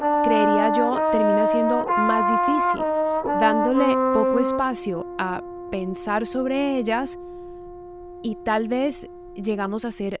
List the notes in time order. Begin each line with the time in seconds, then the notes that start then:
0.00 D4
0.94 D#4
1.88 F4
2.78 D#4
3.26 D4
3.72 C4
4.63 F4